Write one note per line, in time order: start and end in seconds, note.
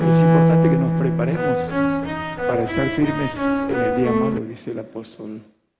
0.00 1.35 E3
1.35 1.69 B3
1.69 2.03 C#4
2.05 2.37 D#4
2.37 2.67 B3
2.67 3.01 E4
3.03 3.36 D#4
3.36 3.70 C#4
3.72 4.04 B3
4.04 4.38 A3